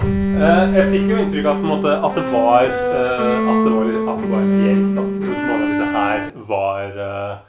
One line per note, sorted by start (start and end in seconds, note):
0.00 2.10 G3
2.10 2.63 C4
2.65 3.17 B3
3.17 4.21 A3
4.21 5.26 G3
5.28 6.30 D4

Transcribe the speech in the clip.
Eh, jeg fikk jo inntrykk av at, at det var eh, at, det var at det var reelt. At mange av disse her var,